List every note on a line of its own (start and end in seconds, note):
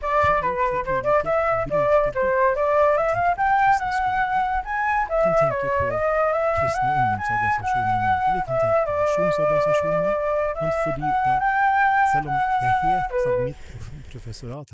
0.02 0.42 D5
0.42 0.84 B4
0.85 1.03 C5
1.03 1.24 D5
1.25 1.67 E5
1.69 2.12 D5
2.14 2.55 C5
2.55 2.97 D5
2.97 3.14 E5
3.14 3.35 F5
3.37 3.78 G5
3.78 4.63 F#5
4.64 5.07 G#5
5.09 5.50 E5
5.50 5.90 C#5
5.90 6.32 D#5
6.32 6.74 E5
6.74 7.16 F#5
7.18 7.60 G#5
7.61 8.45 F#5
8.46 8.85 E5
8.85 10.54 D5
10.54 10.97 E5
11.00 11.39 F#5
11.39 12.24 G5
12.25 13.09 F#5
13.10 13.52 B4